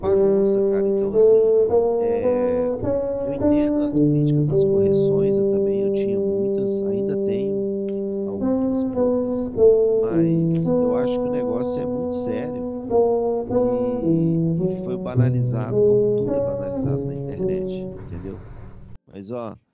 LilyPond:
\new Staff \with { instrumentName = "tuba" } { \time 4/4 \tempo 4 = 107 g2 a4 ais4 | b4 cis'4 d'4 d4 | g1~ | g2. c'4 |
b4 a4 e4 b4~ | b2. ais4 | b4 e4 fis4 b,4 | gis4 cis'4 cis4 fis4 | }